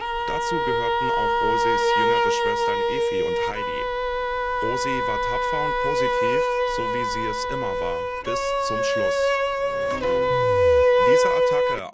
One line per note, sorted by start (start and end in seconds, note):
0.00 3.53 A#4
3.53 8.24 B4
8.25 10.01 C#5
10.01 11.77 B4